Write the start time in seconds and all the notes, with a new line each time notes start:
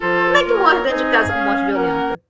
0.00 F3 F4 A4 C5
0.44 A#3 A#4 C#5
0.86 C4 D#4 G#4 D#5
1.28 C#4 F5
1.73 A#3 A#4 F#5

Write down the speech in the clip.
Como é que morre dentro de casa com morte violenta?